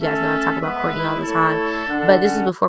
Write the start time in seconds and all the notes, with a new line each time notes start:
0.00 A3 C#4 A4 E5
0.61 G#3 B3 B4
0.96 E4
1.21 A3 A4 C#5
1.86 D3 D4 F#5
2.21 C#4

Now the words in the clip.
guys know I talk about Courtney all the time, but this was before